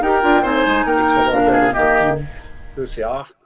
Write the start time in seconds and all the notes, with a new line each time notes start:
0.00 D#4 G4 A#4 G5
0.21 D4 F4
0.42 C4 D#4 C5 G#5
0.66 G#3
0.85 A#3 A#4 G5
1.30 A#2 D4 F5
1.52 G#4
1.72 D#3 A#3 G4 D#5